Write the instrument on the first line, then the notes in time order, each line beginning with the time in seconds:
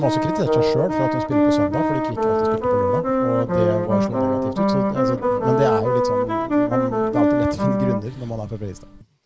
bassoon
0.00 D#4
0.44 D#3
0.87 D#4
1.29 D4
1.70 D#4
2.15 A3
2.60 B3
3.02 C4
3.48 F3
3.88 G3
4.10 C3
4.55 G3
4.93 C4
5.21 B3
5.39 A3
5.82 B3
6.28 E4
6.49 D4
6.70 C4
6.90 A3
7.12 D4
7.57 G3